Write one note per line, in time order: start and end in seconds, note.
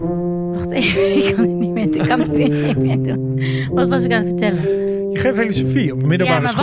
0.00 0.91 F3
0.94 1.37 G3
1.37 1.81 F3
1.81 2.27 D#3
2.27 2.74 D3
2.74 3.67 C3
3.70 4.62 F3
4.62 5.54 G3
5.54 6.45 C3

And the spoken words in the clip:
wacht even, ik kan het niet meer, ik kan het niet meer doen. Wat was ik aan het vertellen? Je geeft filosofie op een Ja, middelbare maar school.